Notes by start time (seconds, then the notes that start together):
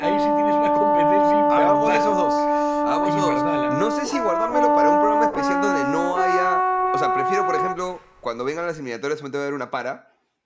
0.00 D4
4.12 E4
4.51 D4
5.35 C#4
6.15 F#4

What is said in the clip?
Ahí sí tienes una competencia infernal. Hagamos esos dos. Hagamos esos dos. ¿ah? No sé si guardármelo para un programa especial donde no haya. O sea, prefiero, por ejemplo, cuando vengan las eliminatorias, me tengo que ver una para.